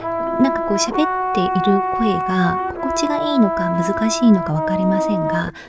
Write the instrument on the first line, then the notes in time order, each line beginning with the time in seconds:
trombone
0.00 E4
0.93 F#4
2.75 E4
4.53 D#4